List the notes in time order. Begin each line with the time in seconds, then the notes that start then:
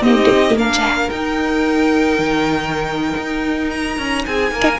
0.00 C4 D#4 G4 D#5
0.54 A#3 D4 A#4 F5
1.09 D#4 G5
2.18 D#3
3.17 D#4
3.70 A#5
3.98 C#4
4.25 C4 G#4 G#5
4.51 A#3 A#4